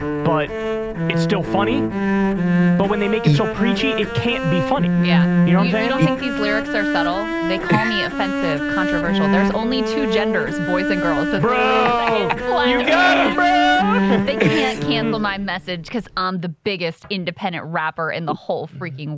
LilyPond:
\new Staff \with { instrumentName = "cello" } { \time 4/4 \tempo 4 = 126 d4 a4 e4 a,4 | g4 f4 ais4 a8 g8 | a8 ais8 c'4 f2 | c'4 cis'4 d'4 e'4 |
f'4 cis'4 d'4 g4 | a2 d'2 | a4 ais4 b4 cis'4 | d'4 g4 a4 d4 | }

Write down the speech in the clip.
but it's still funny. But when they make it so preachy, it can't be funny. Yeah. You know what I'm saying? You don't think these lyrics are subtle? They call me offensive, controversial. There's only two genders, boys and girls. That's the Bro, lyrics say. Line you got lyrics. him, bro. They can't cancel my message because I'm the biggest independent rapper in the whole freaking